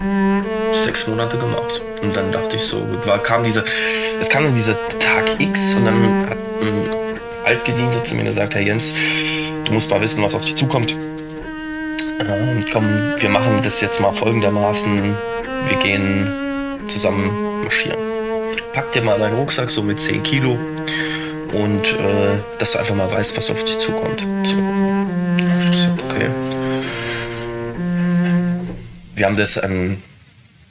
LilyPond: \new Staff \with { instrumentName = "cello" } { \time 4/4 \tempo 4 = 67 g8 a8 ais4 a4 ais4 | a4 ais8 a8 g4 a4 | ais4 dis2.~ | dis8. dis'4. d'8 c'8 ais8 gis16~ |
gis8. ais8 c'8 cis'4 gis4 a16~ | a8. ais4 dis2~ dis16 | a4 ais4 a4 g4 | f4 c4 ais,4 f4 | }